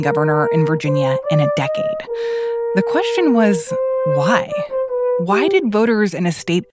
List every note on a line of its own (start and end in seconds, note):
0.00 0.81 A#4
0.84 1.23 C5
1.23 1.61 D5
1.61 2.02 D#5
2.07 3.67 A#4
3.67 4.48 C5
4.49 4.69 D5
4.69 4.88 C5
4.88 5.28 B4
5.28 5.68 G4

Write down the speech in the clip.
governor in Virginia in a decade. The question was why? Why did voters in a state